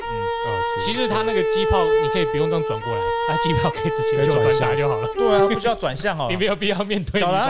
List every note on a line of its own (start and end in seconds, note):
0.00 0.94 A#4
0.94 2.80 A4
2.80 3.74 A#4
3.75 5.14 A4
5.14 5.61 G4